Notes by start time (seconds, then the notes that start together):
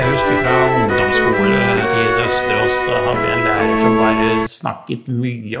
0.00 E4 G4 B4 E5
0.24 D4
0.44 C4 F#4 A4
0.68 E4
0.88 B3 F#4 B4 D#5
1.13 A3
1.32 G3 G4 E5
1.79 A#3 F#4 C#5 F#5
2.22 B3 B4 D#5
3.12 G#3 E4 E5
3.57 A3 A4 C#5